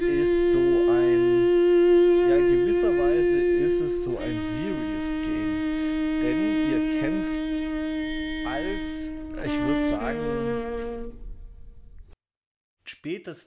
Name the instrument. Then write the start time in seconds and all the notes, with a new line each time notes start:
viola
0.00 F4
4.19 D#4
9.44 D4
9.99 A#3